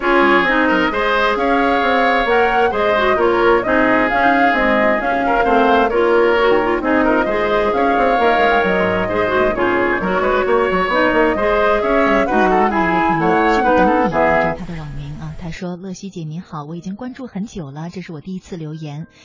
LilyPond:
<<
  \new Staff \with { instrumentName = "flute" } { \time 4/4 \tempo 4 = 132 cis''4 dis''2 f''4~ | f''4 fis''4 dis''4 cis''4 | dis''4 f''4 dis''4 f''4~ | f''4 cis''2 dis''4~ |
dis''4 f''2 dis''4~ | dis''4 cis''2. | dis''2 e''4 fis''4 | gis''4 fis''2 e''4 | }
  \new Staff \with { instrumentName = "oboe" } { \time 4/4 gis'4. ais'8 c''4 cis''4~ | cis''2 c''4 ais'4 | gis'2.~ gis'8 ais'8 | c''4 ais'2 gis'8 ais'8 |
c''4 cis''2. | c''4 gis'4 ais'8 b'8 cis''4~ | cis''4 c''4 cis''4 b'8 a'8 | gis'4 cis''4 b'8 a'8 gis'4 | }
  \new Staff \with { instrumentName = "clarinet" } { \time 4/4 f'4 dis'4 gis'2~ | gis'4 ais'4 gis'8 fis'8 f'4 | dis'4 cis'4 gis4 cis'4 | c'4 f'4 fis'8 f'8 dis'4 |
gis'2 ais'2 | gis'8 fis'8 f'4 fis'2 | dis'4 gis'2 fis'4 | e'2 dis'4 b4 | }
  \new Staff \with { instrumentName = "bassoon" } { \time 4/4 cis'4 c'4 gis4 cis'4 | c'4 ais4 gis4 ais4 | c'4 cis'4 c'4 cis'4 | a4 ais2 c'4 |
gis4 cis'8 c'8 ais8 gis8 fis4 | gis4 cis4 fis8 gis8 ais8 fis8 | b8 ais8 gis4 cis'4 dis'4 | e'4 a4 b4 e4 | }
>>